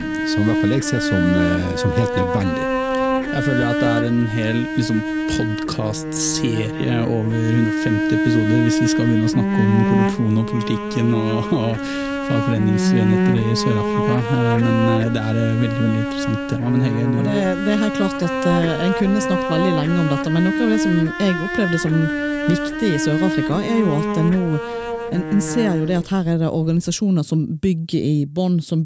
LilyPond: \new Staff \with { instrumentName = "cello" } { \time 4/4 \tempo 4 = 74 dis'4 d'4 b4 c'4 | d'4 dis'2 dis4~ | dis4 dis'2~ dis'8 g8~ | g8 gis2 cis'4 fis8~ |
fis8 gis4 ais8 c'8 cis'4.~ | cis'8 cis4 cis'4 c'8 ais8 c'8~ | c'8 cis'8 dis'4 f'4 d'4 | dis'4 gis4 ais4 dis4 | }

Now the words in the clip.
som i hvert fall jeg ser som, som helt nødvendig. Jeg føler at det er en hel liksom, podkastserie over 150 episoder hvis vi skal begynne å snakke om korrupsjon og politikken og, og fagforeningsuenigheter i Sør-Afrika. Eh, men eh, det er et veldig veldig interessant tema. Men Hege, du... Det, det, er helt klart at uh, En kunne snakket veldig lenge om dette, men noe av det som jeg opplevde som viktig i Sør-Afrika, er jo at det nå en, en, ser jo det at her er det organisasjoner som bygger i bånn, som